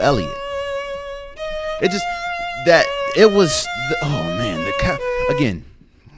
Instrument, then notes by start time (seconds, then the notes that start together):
violin
0.00 C#5
1.36 D#5
1.82 F5
2.72 C#5
3.17 D#5
3.63 F5
4.10 D#5
4.54 C#5
4.99 B4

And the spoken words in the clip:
Elliott? It just that it was the, oh man the again